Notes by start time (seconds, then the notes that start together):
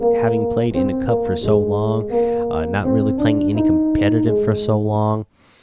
0.00 A#3
0.74 C4
1.07 A#3
1.43 G#3
2.10 A#3
2.84 C4
3.17 D4
3.55 D#4
4.25 G#3